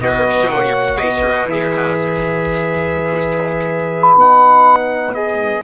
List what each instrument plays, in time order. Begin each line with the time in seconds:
0.00 tuba B3, trombone F#4, horn B4, trumpet D#5
0.50 tuba A#3, horn C#5, trumpet F#5
0.98 tuba B3, horn B4, trumpet D#5
1.45 tuba E3, trombone G#4, trumpet E5
4.16 tuba B3, trombone D#4, trumpet F#5
5.14 trombone G#4, trumpet D#5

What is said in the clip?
nerve showing your face around here, Hauser. Look who's talking. What do you